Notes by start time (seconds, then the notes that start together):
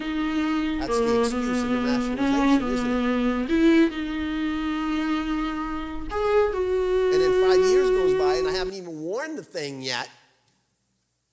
0.00 D#4
0.87 A#3
1.30 B3
2.17 C#4
2.60 B3
3.48 E4
3.90 D#4
6.10 G#4
6.53 F#4